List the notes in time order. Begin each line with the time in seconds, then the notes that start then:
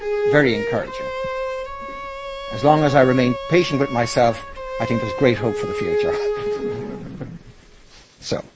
0.00 G#4
0.41 A#4
0.87 C5
1.65 C#5
4.55 C5
5.35 G#4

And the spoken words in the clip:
very encouraging. As long as I remain patient with myself, I think there's great hope for the future. so.